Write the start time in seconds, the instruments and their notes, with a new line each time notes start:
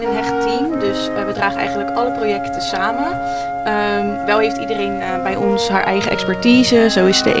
0.00 bassoon A#3, clarinet C#4, oboe A#4, flute F#5
0.68 bassoon C4, clarinet D#4, oboe G#4, flute D#5
1.34 bassoon C#4, clarinet C#4, flute F5
2.66 bassoon C#3
4.05 bassoon C#4
5.06 bassoon C4
5.38 bassoon A#3, oboe A#4
5.72 bassoon G#3
6.07 bassoon F#3, flute D#5
6.73 bassoon G#3, clarinet C4, oboe G#4
7.09 oboe F#4